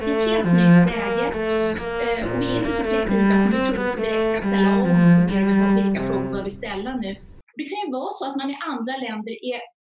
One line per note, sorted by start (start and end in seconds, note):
0.00 0.44 A3
0.44 0.88 F3
0.88 1.32 A#3
1.32 1.76 A3
1.77 2.21 A#3
2.24 2.64 A#2
2.64 2.84 A#3
2.84 3.06 A3
3.08 3.52 G3
3.52 3.74 C4
3.76 3.97 B3
3.97 4.41 A3
4.42 4.84 G3
4.84 5.28 F3
5.30 5.95 G3
5.95 6.39 C3